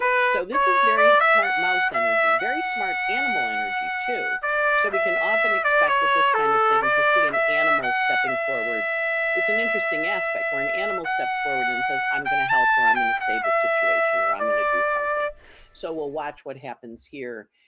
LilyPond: \new Staff \with { instrumentName = "trumpet" } { \time 4/4 \tempo 4 = 125 b'4 cis''4 d''8 e''8 fis''4 | e''4 fis''2.~ | fis''4~ fis''16 d''4 e''4. d''16~ | d''16 cis''4 a'4 d''4 e''8.~ |
e''16 fis''4 e''2~ e''8.~ | e''2. fis''4~ | fis''4. g''8 a''4 g''8 fis''8 | e''2 d''2 | }